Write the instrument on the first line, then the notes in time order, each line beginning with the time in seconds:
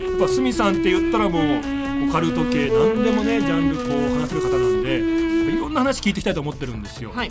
viola
0.00 F#4
0.54 E4
1.34 D4
1.61 C#4
2.15 B3
2.68 A3
2.94 B3
3.20 C#4
3.74 B3
4.30 F#4
4.86 E4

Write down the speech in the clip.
ぱ鷲見さんって言ったらもうオカルト系何でもねジャンルこう話せる方なんでいろんな話聞いていきたいと思ってるんですよ、はい。